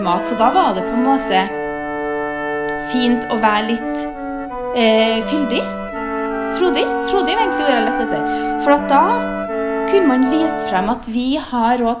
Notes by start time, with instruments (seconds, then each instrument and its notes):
0.00 bassoon G#3, clarinet E4, oboe B4, flute E5
0.37 clarinet D4
0.74 bassoon A3, clarinet C#4, oboe A4
1.45 bassoon D3, clarinet D4, flute F#5
3.79 bassoon D4
4.12 bassoon C#4
4.48 bassoon B3, oboe B4
4.84 bassoon A3
5.18 bassoon G3, flute E5
5.91 bassoon A3, clarinet C#4, oboe A4
6.29 oboe G4
6.61 bassoon A#3, oboe F#4, flute F#5
7.34 bassoon B3, clarinet D4, flute G5
8.03 bassoon A3, flute F#5
8.76 bassoon G3, oboe B4, flute E5
9.47 bassoon A3, clarinet C#4, oboe A4
10.17 clarinet A3, flute F#5
10.25 bassoon D3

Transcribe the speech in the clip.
mat. Så da var det på en måte fint å være litt eh, fyldig. Frodig. Frodig var egentlig ordet jeg lette etter. For at da kunne man vist frem at vi har råd